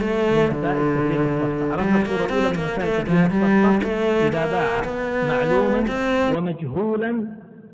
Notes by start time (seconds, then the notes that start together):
0.00 A3
0.51 D3
1.80 G3
2.05 A#3
2.29 C4
2.54 A#3
2.81 A3
3.06 F3
3.30 G3
3.83 A3
4.32 A#3
4.84 B3
5.87 C4